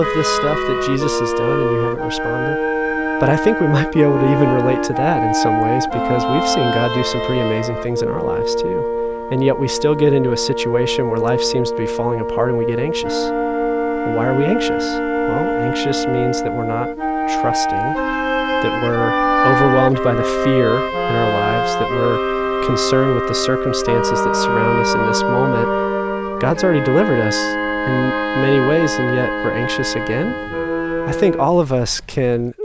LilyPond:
<<
  \new Staff \with { instrumentName = "flute" } { \time 4/4 \tempo 4 = 61 dis''4 d''4 g''2 | gis''4 g''4 f''4 dis''4 | d''1~ | d''4~ d''16 f''2~ f''8.~ |
f''4~ f''16 g''4 gis''4 g''8.~ | g''16 dis''4 f''4 dis''4.~ dis''16~ | dis''4~ dis''16 d''4.~ d''16 c''4~ | c''2. b'4 | }
  \new Staff \with { instrumentName = "oboe" } { \time 4/4 b'4 ais'2.~ | ais'2 c''2 | ais'1~ | ais'1~ |
ais'2~ ais'16 c''4 d''8.~ | d''16 c''2.~ c''8.~ | c''16 ais'2~ ais'8. gis'4~ | gis'1 | }
  \new Staff \with { instrumentName = "clarinet" } { \time 4/4 gis'8 fis'8 f'4 dis'2 | f'4 dis'4 c'4 f'4~ | f'1~ | f'4~ f'16 d'2~ d'8.~ |
d'4~ d'16 dis'2 d'8.~ | d'16 g'4 gis'4 g'4.~ g'16~ | g'2. dis'4~ | dis'2. e'4 | }
  \new Staff \with { instrumentName = "bassoon" } { \time 4/4 gis4 ais4 dis4 dis'4 | d'4 dis'4 a2 | ais1~ | ais1~ |
ais4~ ais16 dis'4 c'4 b8.~ | b16 c'4 f4 c'4.~ c'16~ | c'16 g2~ g8. gis4~ | gis2. e4 | }
>>